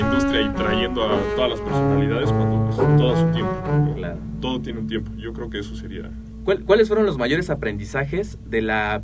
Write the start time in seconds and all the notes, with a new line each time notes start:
0.00 C#4
0.54 F#3
1.14 G#3
1.69 C#3
2.23 A2
2.81 D3
3.09 E3
3.38 F#3
3.66 D3
3.92 A3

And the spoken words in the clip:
industria y trayendo a todas las personalidades cuando es todo a su tiempo, ¿no? Claro. Todo tiene un tiempo. Yo creo que eso sería... ¿Cuál- ¿Cuáles fueron los mayores aprendizajes de la